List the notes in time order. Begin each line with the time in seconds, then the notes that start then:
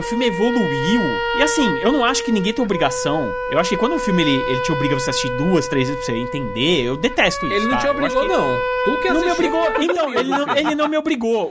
0.00 A#4
2.70 B4
7.18 C#5
8.06 B4
9.40 A4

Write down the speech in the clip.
O filme evoluiu. E assim, eu não acho que ninguém tem obrigação. Eu acho que quando um filme ele, ele te obriga a você assistir duas, três vezes pra você entender, eu detesto isso. Ele não tá? te Eu acho obrigou, que- não. Tu que Não me assistiu. obrigou. Então, ele não, ele não me obrigou.